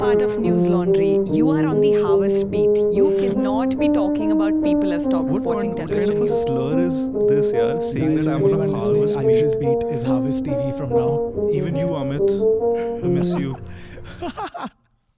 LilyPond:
\new Staff \with { instrumentName = "tuba" } { \time 4/4 \tempo 4 = 143 gis4 f4 g4 dis4 | gis4 g4 gis4 g4 | c'4 d'4 dis'4 d'4 | c'4 ais4 gis4 ais4 |
c'4 gis4 ais4 dis4 | g4 gis4 a4 ais4 | c'4 cis'4 ais4 gis8 fis8 | cis'4 g8 a8 ais4 f4 | }